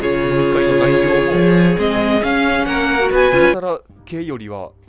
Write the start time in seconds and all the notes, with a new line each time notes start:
0.00 C#3 F4 G#4 C#5
1.32 F3
1.76 G#3 C4 D#5
2.21 C#4 F5
2.65 A#3 A#4 F#5
2.99 F#4
3.11 B3 B4 G#5
3.32 C#4 F4